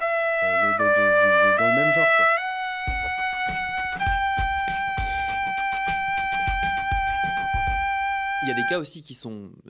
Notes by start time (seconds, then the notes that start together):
0.00 E5
0.78 D5
1.57 E5
2.37 F#5
3.99 G5